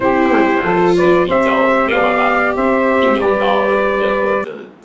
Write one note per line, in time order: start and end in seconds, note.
0.00 0.61 C4
0.00 0.64 E4
0.00 0.63 G4
0.00 0.95 C5
0.63 1.27 F3
0.63 1.28 F4
0.63 0.95 A4
0.96 1.26 B4
0.96 1.28 D5
1.26 1.91 C4
1.26 4.44 G4
1.26 1.90 C5
1.26 1.90 E5
1.90 2.55 B3
1.90 2.55 D5
1.90 2.54 F5
2.55 3.20 C4
2.55 3.18 C5
2.55 3.20 E5
3.20 4.44 G3
3.20 4.44 B4
3.20 4.44 D5